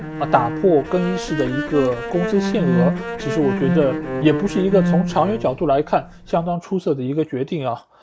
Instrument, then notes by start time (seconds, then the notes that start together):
cello
0.00 D#3
0.85 A#3
1.27 D#4
1.49 D4
1.70 C4
1.92 A#3
2.13 A3
2.34 G3
2.56 F3
2.97 A#3
3.20 A3
3.41 G3
3.61 F3
3.83 D#3
4.03 C3
4.24 D3
4.47 D#3
4.70 F3
5.10 A#2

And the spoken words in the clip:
啊，打破更衣室的一个工资限额，其实我觉得也不是一个从长远角度来看相当出色的一个决定啊。